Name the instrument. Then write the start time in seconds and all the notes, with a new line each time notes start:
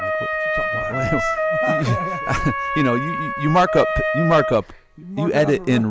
trumpet
0.00 D#5
0.92 E5
1.36 D#5
1.86 C#5
3.65 D#5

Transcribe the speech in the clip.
Like what?" What you talking about? why- Wes? Yeah, yeah, yeah. you know, you, you you mark up you mark up you, mark it edit in